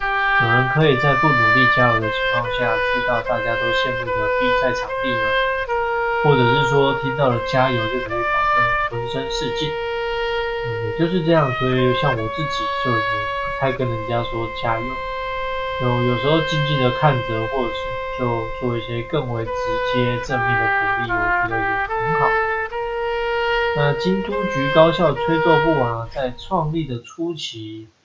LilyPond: \new Staff \with { instrumentName = "oboe" } { \time 4/4 \tempo 4 = 74 g'4 d''4. c''8 b'4 | c''4 b'4 c''4 ais'4~ | ais'4 c''4 d''4 ais'4~ | ais'2 dis''8 c''8 cis''4~ |
cis''4 c''2.~ | c''1 | b'4 g'4 f'8 g'8 a'4 | ais'2 c''4 ais'4 | }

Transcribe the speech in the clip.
有人可以在不努力加油的情况下去到大家都羡慕的比赛场地吗？或者是说听到了加油就可以保证浑身是劲？嗯，也就是这样，所以像我自己就也不太跟人家说加油。有有时候静静的看着，或者是你就做一些更为直接正面的鼓励，我觉得也很好。那京都局高校吹奏部啊，在创立的初期，